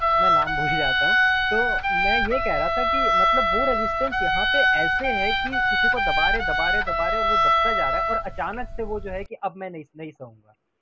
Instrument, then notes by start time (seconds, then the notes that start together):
oboe
0.00 E5
0.45 F#5
1.82 G5
2.30 E5
4.11 F#5
5.03 G5
5.51 F#5
5.96 G5
6.39 F#5
6.85 E5